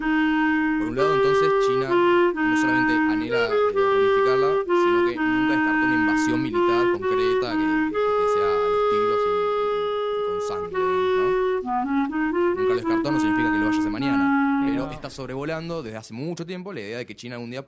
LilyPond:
\new Staff \with { instrumentName = "clarinet" } { \time 4/4 \tempo 4 = 129 dis'2 g'2 | f'4 dis'2 ais'8 gis'8 | g'2 f'4 dis'4~ | dis'2 f'4 fis'4 |
dis'4 gis'2.~ | gis'2. fis'4~ | fis'4 b8 cis'8 dis'8 f'8 fis'8 e'8 | dis'2 cis'2 | }